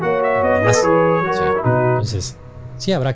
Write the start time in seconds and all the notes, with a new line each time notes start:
0.00 A#3 F#4 C#5 F#5
0.23 E5
0.42 B3 D#5
0.62 G#4 B4
0.73 A4
0.82 E3 G#4 C#5
1.21 F#3 F#4 A#4
1.55 E4
1.63 B2 D#4 F#4 B4